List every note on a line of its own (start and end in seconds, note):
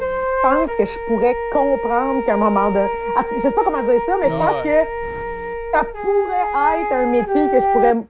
0.00 0.66 C5
0.66 5.94 A#4
5.94 7.26 G#4
7.26 7.91 G4